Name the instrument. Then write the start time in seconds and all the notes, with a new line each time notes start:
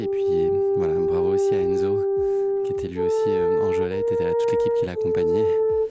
horn
0.00 G4
2.95 A4
3.90 A#4
4.93 A4